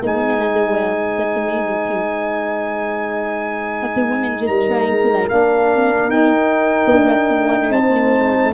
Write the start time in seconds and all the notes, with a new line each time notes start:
0.00 G#3 D#4 C5 G#5
4.46 G3 A#4 A#5
4.87 G#3
5.29 A#3 D4 F5
6.08 D#4 G5
6.91 D4
7.69 C4 C5 A5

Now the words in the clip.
the women at the well. That's amazing too. Of the woman just trying to like sneakily go grab some water at noon when no